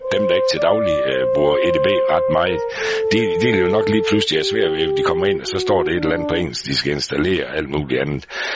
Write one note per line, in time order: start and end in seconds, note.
0.00 0.56 C5
0.56 1.10 D5
1.10 2.45 C5
2.45 2.73 A#4
2.77 4.30 A4
4.31 5.42 G4
5.43 5.93 F#4
5.93 6.49 D4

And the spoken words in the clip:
Dem, der ikke til daglig øh, bruger EDB ret meget, de, de er jo nok lige pludselig er svært ved, at de kommer ind, og så står det et eller andet på engelsk, de skal installere alt muligt andet.